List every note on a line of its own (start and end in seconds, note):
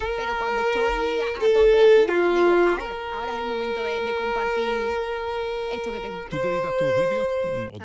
0.00 1.38 A#4
1.40 2.08 A4
2.08 2.78 F4
2.79 6.28 A#4
6.31 7.70 C5